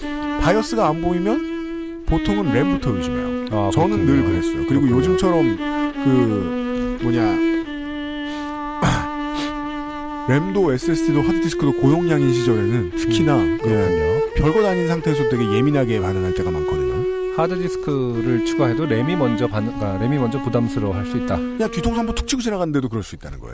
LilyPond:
\new Staff \with { instrumentName = "viola" } { \time 4/4 \tempo 4 = 86 d'4 e'2 dis'8 cis'8 | b4 e'2 fis'8 e'8 | d'8 cis'8 b4 e'4 d'4~ | d'2.~ d'8 e'8~ |
e'8 f'2 e'4 a'8~ | a'8 ais'4 a'8 g'8 fis'4.~ | fis'2 e'4 d'4 | cis'2 b4 ais4 | }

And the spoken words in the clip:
바이오스가 안 보이면 보통은 램부터 의심해요. 아, 저는 그렇군요. 늘 그랬어요. 그리고 그렇군요. 요즘처럼 그 뭐냐 램도 SSD도 하드디스크도 고용량인 시절에는 특히나 예, 음, 그렇군요. 별것 아닌 상태에서 되게 예민하게 반응할 때가 많거든요. 하드디스크를 추가해도 램이 먼저 반, 그러니까 램이 먼저 부담스러워 할 수 있다. 그냥 뒤통수 한번 툭 치고 지나갔는데도 그럴 수 있다는 거예요.